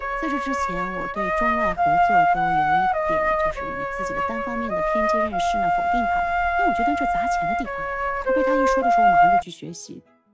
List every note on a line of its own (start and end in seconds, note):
0.00 1.15 C#5
1.15 1.74 D#5
1.76 2.34 F5
2.34 2.93 F#5
2.93 3.52 D#5
3.55 4.69 C#5
4.69 5.28 D#5
5.31 7.64 F5
7.64 8.23 C#5
8.25 8.82 C5
8.82 9.40 F5